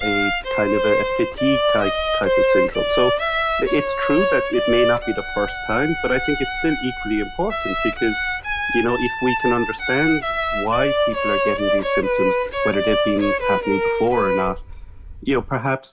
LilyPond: \new Staff \with { instrumentName = "violin" } { \time 4/4 \tempo 4 = 132 f''4 c''2 d''4 | dis''4 c''4 d''4 e''4 | cis''2 d''4 fis''4~ | fis''1~ |
fis''8 e''4 fis''4 gis''4 a''8~ | a''4. fis''4 e''4 d''8~ | d''8 cis''4 d''8 cis''8 b'4 cis''8 | d''4 cis''8 b'8 ais'4 b'4 | }